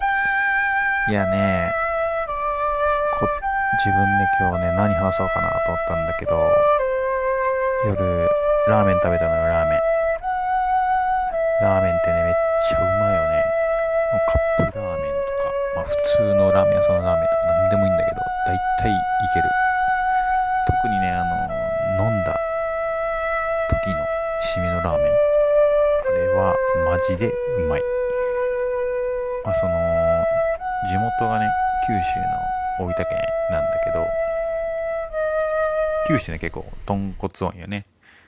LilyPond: \new Staff \with { instrumentName = "flute" } { \time 4/4 \tempo 4 = 53 g''4 e''4 d''4 g''4 | e''4. d''8 c''4 d''4 | e''4 fis''4 e''2~ | e''4 cis''4 d''4 e''4 |
fis''2. e''4~ | e''2 d''4 c''4 | b'2 e''4 fis''4~ | fis''4 e''2 dis''4 | }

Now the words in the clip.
いやね、こ、自分で今日ね、何話そうかなと思ったんだけど、夜、ラーメン食べたのよ、ラーメン。ラーメンってね、めっちゃうまいよね。カップラーメンとか、まあ普通のラーメン屋さんのラーメンとか何でもいいんだけど、大体いける。特にね、あの、飲んだ時の締めのラーメン。あれはマジでうまい。まあその、地元がね、九州の大分県なんだけど、九州ね結構豚骨多いよね。